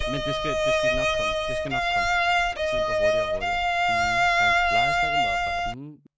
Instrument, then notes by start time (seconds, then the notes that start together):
violin
0.00 D#5
1.70 F5
2.56 D#5
3.40 F5